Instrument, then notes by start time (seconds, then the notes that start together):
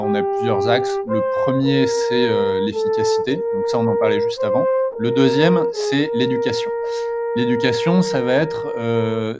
horn
0.00 G4
1.07 C5
1.63 A#4
2.72 A4
3.27 A#4
4.36 C5
4.92 A#4
5.73 G#4
5.99 A#4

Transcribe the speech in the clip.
on a plusieurs axes. Le premier, c'est euh, l'efficacité. Donc ça, on en parlait juste avant. Le deuxième, c'est l'éducation. L'éducation, ça va être, euh,